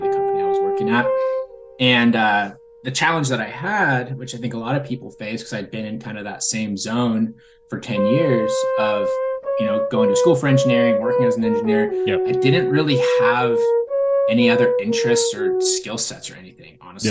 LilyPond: \new Staff \with { instrumentName = "horn" } { \time 4/4 \tempo 4 = 121 g'2 c''4 ais'4~ | ais'1~ | ais'1~ | ais'1 |
c''2. cis''4 | b'4 cis''4~ cis''16 b'8. ais'8 gis'8 | fis'2 b'4 ais'4 | cis''4 b'4 ais'4 fis'4 | }